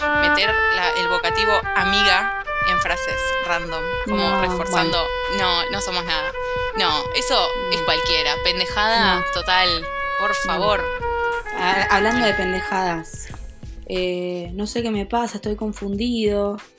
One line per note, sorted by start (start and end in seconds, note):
0.00 0.40 D4
0.40 0.81 A4
0.82 1.23 A#4
1.23 1.63 A4
1.63 2.44 G4
2.46 2.86 D5
2.86 3.67 C5
3.67 4.07 B4
4.07 4.47 C5
4.49 6.11 B4
6.11 6.32 C5
6.33 6.73 B4
6.73 6.93 A4
6.94 8.98 B4
9.00 9.39 C#5
9.39 9.80 D#5
9.81 10.60 C#5
10.60 11.00 B4
11.00 11.41 A#4
11.44 13.08 G#4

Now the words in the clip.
meter la- el vocativo amiga en frases random, como No, reforzando, no, no somos nada. No, eso es cualquiera. Pendejada No. total. Por favor. Ah, hablando Bueno. de pendejadas. eh, no sé qué me pasa, estoy confundido.